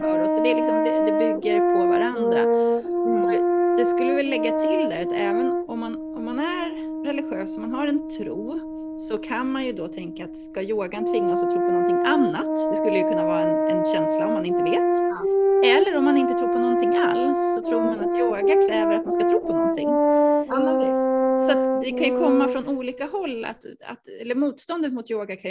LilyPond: \new Staff \with { instrumentName = "horn" } { \time 4/4 \tempo 4 = 85 dis'2 f'4 ais4 | f'2 dis'4 f'4 | dis'1~ | dis'2.~ dis'8 f'8~ |
f'4. dis'2~ dis'8~ | dis'8 f'4 g'4 f'4.~ | f'4 e'8 f'8 g'8 e'8 f'8 e'8 | d'4 c'2 b4 | }